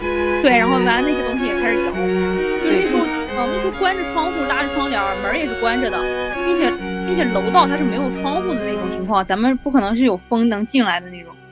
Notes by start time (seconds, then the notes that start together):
0.00 G#3 F4 B4 G#5
0.43 F#3 F#4 A#4 A#5
0.91 B3 D#5 G#5
1.37 C#4 F4 C#5
1.58 B4
1.91 F#3 F#4 A#4 F#5
2.36 D#4
2.58 C#4 F4
2.81 C4 D#4 G#4
3.03 A#3 A#4
3.26 G#3 G#4 C5
3.72 C#4 C#5 F5
5.06 B3
5.42 A#3 F#4 F#5
5.87 B3 D#5 G#5
6.33 C#4 F4 C#5
6.57 F#5
6.78 F#3 C#4 A#4
8.14 D#5
8.32 A#3
8.57 G#3 C4 G#4
8.81 F#4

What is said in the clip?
对，然后完了那些东西也开始摇，就是那时候，嗯，那时候关着窗户，拉着窗帘，门也是关着的，并且并且楼道它是没有窗户的那种情况，咱们不可能是有风能进来的那种。